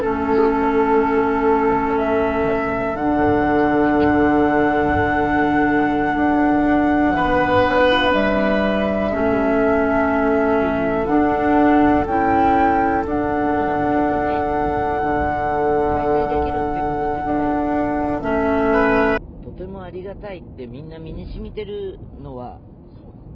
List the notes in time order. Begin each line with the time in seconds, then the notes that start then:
0.00 A3 C#4 A4
1.98 E5
2.94 D3 D4 F#5
6.16 D4
7.15 B3 B4
8.12 G3 E5
9.11 A3 C#4 A4
11.06 D4 F#5
12.06 C#4 E4 G5
13.05 D4 F#5
15.02 D3
17.24 D4
18.21 A3 C#4 E5
18.73 B4